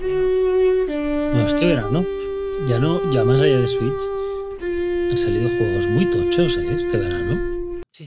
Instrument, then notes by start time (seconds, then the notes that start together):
viola
0.00 F#4
0.87 D4
1.80 G4
4.60 F4